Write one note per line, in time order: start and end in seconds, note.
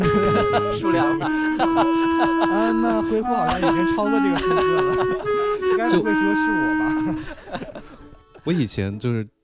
0.00 0.79 G#4
0.79 1.19 E4
1.19 1.58 D#4
1.58 3.18 E4
3.19 3.59 B3
3.59 3.99 E4
4.00 4.38 C#4
4.38 5.18 F#4
5.22 5.58 G#4
5.58 5.78 F#4
5.80 6.00 E4
6.01 7.21 D#4